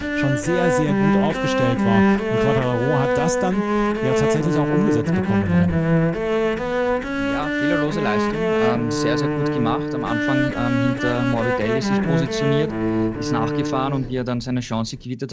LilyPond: \new Staff \with { instrumentName = "cello" } { \time 4/4 \tempo 4 = 137 d'4 b4 g4 c'4 | g4 a4 b2 | gis4 a4 d4. e16 fis16 | g8 f8 e4 a4 b4 |
cis'4 d'4 gis4 a4 | d2. d'4 | cis'4 d'8 cis'8 b8 a8 g8 e8 | a4 a,4 d2 | }